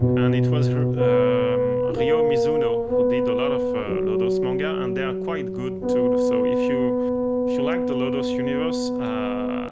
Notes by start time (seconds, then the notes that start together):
0.00 B2
0.96 B3
1.95 A#3
2.88 B3
3.88 F#3
5.82 B3